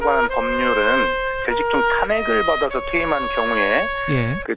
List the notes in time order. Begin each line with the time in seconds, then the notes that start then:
0.00 A#4
0.29 C5
1.48 A#4
2.09 D#5
2.69 C#5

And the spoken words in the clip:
관한 법률은 재직 중 탄핵을 받아서 퇴임한 경우에 예. 그